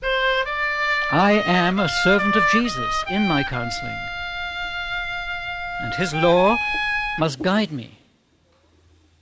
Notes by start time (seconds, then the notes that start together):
0.02 C5
0.45 D5
1.30 D#5
1.76 F5
2.18 D5
2.64 D#5
3.06 G5
3.52 F5
6.12 G5
6.35 G#5